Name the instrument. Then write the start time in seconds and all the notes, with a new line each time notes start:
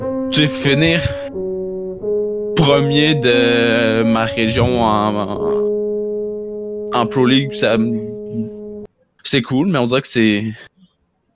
tuba
0.00 C4
0.66 C#4
1.32 F#3
2.00 G#3
2.67 A#3
3.31 C4
3.99 C#4
4.65 F#3
5.35 G#3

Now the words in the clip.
tu veux finir premier de ma région en, en, Pro League, ça c'est cool, mais on dirait que c'est